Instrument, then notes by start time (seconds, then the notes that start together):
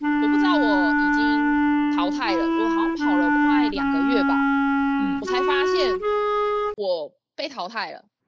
clarinet
0.00 D4
2.23 E4
2.97 D4
3.73 C#4
5.23 F#4
5.99 G#4